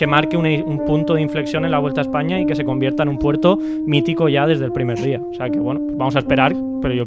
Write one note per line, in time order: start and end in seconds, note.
0.01 0.76 D#4
0.76 1.54 D4
1.55 2.33 C4
2.35 3.13 D4
3.13 3.90 D#4
3.90 4.67 E4
4.67 5.45 F4
5.45 6.23 D4
6.25 7.00 C4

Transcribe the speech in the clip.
marque un punto de inflexión en la Vuelta a España y que se convierta en un puerto mítico ya desde el primer día. O sea que, bueno, pues vamos a esperar, pero yo